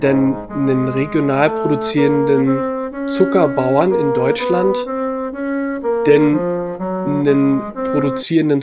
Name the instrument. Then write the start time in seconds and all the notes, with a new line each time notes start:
bassoon
0.00 G#2
0.48 G#3
1.44 A3
1.96 A#3
2.45 C4
2.91 C#4
3.89 A#3
4.37 B3
4.85 C4
5.32 C#4
5.82 A#3
6.31 F3
6.78 F#3
7.24 G#3
7.74 C4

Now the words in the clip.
denn einen regional produzierenden Zuckerbauern in Deutschland denn einen produzierenden